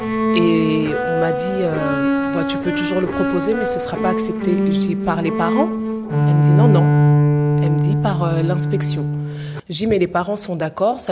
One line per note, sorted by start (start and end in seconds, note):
0.00 0.87 A3
0.87 1.74 B3
1.75 2.62 C#4
2.63 3.07 D4
3.10 3.51 C#4
3.51 3.94 B3
3.96 4.39 A3
4.39 5.25 G3
5.25 6.10 A3
6.10 9.58 D3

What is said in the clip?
et on m'a dit, euh, bah, tu peux toujours le proposer, mais ce ne sera pas accepté. Je dis, par les parents? Elle me dit, non, non. Elle me dit, par l'inspection. J'ai mais les parents sont d'accord.